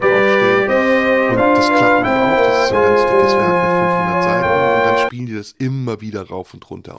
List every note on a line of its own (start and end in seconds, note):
0.00 0.67 G3
0.00 1.37 G4
0.00 0.66 B4
0.00 0.68 D5
0.67 1.36 C4
0.67 1.69 C5
0.67 1.36 D#5
1.36 2.04 D4
1.36 2.02 F4
1.36 2.03 F5
1.69 2.03 B4
2.02 2.36 C4
2.02 2.70 E4
2.02 4.09 C5
2.02 2.71 G5
2.36 2.70 A#3
2.71 3.05 G#3
2.71 5.09 F4
2.71 4.41 G#5
3.10 3.41 G3
3.41 4.44 F3
4.09 5.09 C#5
4.41 5.09 A#3
4.41 5.09 G5